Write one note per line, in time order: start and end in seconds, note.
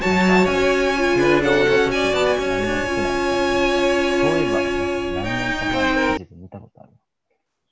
0.00 0.46 F#3
0.00 0.95 F#4
0.00 1.19 C#5
0.00 0.46 A5
0.46 1.17 C#4
0.46 1.41 G#5
0.98 1.42 F4
1.17 1.65 D4
1.17 1.42 B4
1.42 2.85 F#4
1.42 1.91 A4
1.42 1.90 F#5
1.68 2.13 C#4
1.91 2.38 D5
1.91 2.14 G#5
2.13 2.37 B3
2.13 2.26 A5
2.26 5.23 G#5
2.38 2.62 C#4
2.38 5.71 C#5
2.65 2.86 D4
2.86 5.23 C#4
2.86 5.24 F4
5.23 5.71 D#4
5.23 6.17 D#4
5.23 6.17 G5
5.72 6.17 C4
5.72 5.95 C5
5.95 6.17 A#4